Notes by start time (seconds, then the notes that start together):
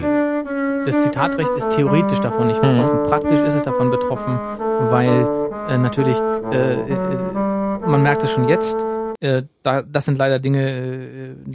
0.01 D4
0.44 C#4
0.90 D4
1.15 C#4
1.40 B3
1.59 A3
1.84 G3
2.28 A3
2.77 D3
3.22 D4
3.66 B3
4.13 G#3
4.58 A3
5.03 D3
5.50 G#3
5.96 A3
6.40 A2
6.89 F#3
7.33 G3
7.80 A3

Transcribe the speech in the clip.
äh, Das Zitatrecht ist theoretisch davon nicht Mhm. betroffen. Praktisch ist es davon betroffen, weil äh, natürlich äh, äh, man merkt es schon jetzt. Äh, da, das sind leider Dinge, äh,